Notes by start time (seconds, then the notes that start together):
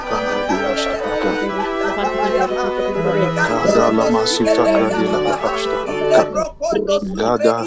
0.00 B3 B4 D5 G5
0.51 C#4 A4 E5
0.98 D#4 B4 F#5
1.47 E4 G4 E5
1.96 A3 F#4 C5
2.45 B3 B4 D#5
2.94 E3 G#4 E5
3.45 E4
3.71 D4
3.91 C#4 A4
4.15 B3
4.41 A3 E4 C#5
4.65 G3
4.88 F#3 F#4 D5
5.12 D3 D5
5.38 A3 G4 C#5 E5
5.64 B4
5.85 D3 F#4 A4 D5